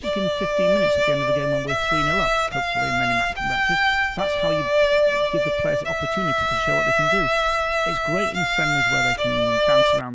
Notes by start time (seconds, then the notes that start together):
0.03 D5
1.67 E5
2.51 F5
3.36 G5
4.18 D5
5.84 E5
8.33 F5
9.17 D5